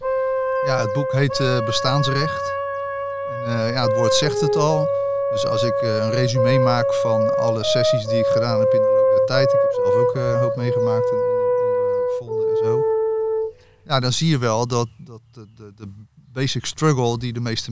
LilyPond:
\new Staff \with { instrumentName = "horn" } { \time 4/4 \tempo 4 = 142 c''2. cis''4~ | cis''1~ | cis''4 c''4 gis'4 cis''4~ | cis''2. c''4 |
cis''2 dis''4 cis''4 | c''2 cis''4 b'4 | cis''4 b'2.~ | b'4 a'2. | }